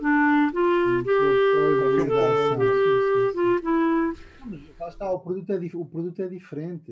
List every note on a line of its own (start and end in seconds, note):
0.00 0.51 D4
0.52 1.03 F4
1.04 2.06 G4
2.06 2.57 A4
2.57 3.34 G4
3.34 3.59 F4
3.62 4.13 E4